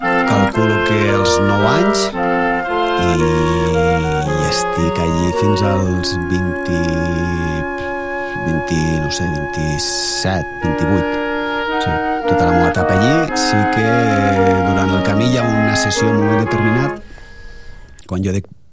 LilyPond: <<
  \new Staff \with { instrumentName = "flute" } { \time 4/4 \tempo 4 = 113 f''4 c''4 d''4 e''4 | f''2 cis''4 f''8 fis''8 | gis''4 ais''2 gis''4~ | gis''1~ |
gis''1~ | gis''2 fis''4 f''4 | dis''4 fis''4 f''2 | dis''2 cis''2 | }
  \new Staff \with { instrumentName = "oboe" } { \time 4/4 a'8 ais'8 c''4 ais'2 | a'4 c''4 ais'4 cis''4~ | cis''1~ | cis''1~ |
cis''1 | ais'2.~ ais'8 gis'8 | fis'4 gis'2 ais'4~ | ais'4 gis'4. g'8 gis'4 | }
  \new Staff \with { instrumentName = "clarinet" } { \time 4/4 c'4 f'2 g'4 | c'4 f'2 ais'4 | gis'2 fis'4 f'4~ | f'1~ |
f'1~ | f'2 dis'4 d'4 | ais4 dis'4 cis'2~ | cis'4 c'4 cis'8 dis'8 f'4 | }
  \new Staff \with { instrumentName = "bassoon" } { \time 4/4 f8 g8 a4 ais4 g4 | f4 a4 ais2 | f4 fis8 gis8 ais8 c'8 cis'4~ | cis'1~ |
cis'1 | d'2 dis'4 ais4 | dis4 c'4 cis'8 c'8 ais8 gis8 | fis4 gis4 ais4 gis4 | }
>>